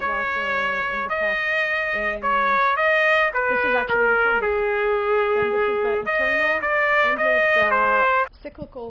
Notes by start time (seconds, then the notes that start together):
0.00 C#5
1.09 D#5
2.22 C#5
2.76 D#5
3.33 B4
3.89 A#4
4.41 G#4
6.05 D#5
6.61 D5
7.17 D#5
7.70 C5